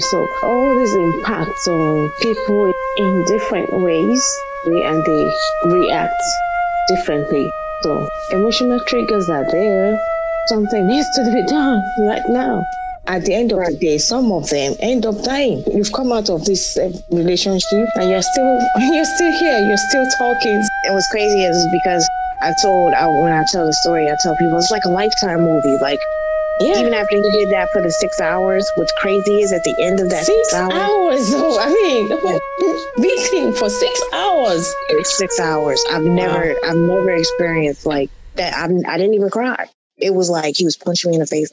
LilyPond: \new Staff \with { instrumentName = "flute" } { \time 4/4 \tempo 4 = 51 c''4 cis''4 c''4 cis''4 | dis''4 f''4 dis''2 | e''4 fis''2 dis''4~ | dis''2. e''8 fis''8 |
g''2 fis''4 g''4 | fis''4. e''8 dis''2~ | dis''4 e''8 dis''8 cis''2 | b'4 cis''4 ais'4 b'4 | }